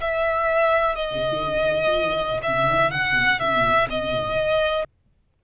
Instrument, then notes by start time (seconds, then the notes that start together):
violin
0.00 E5
0.95 D#5
2.42 E5
2.91 F#5
3.39 E5
3.89 D#5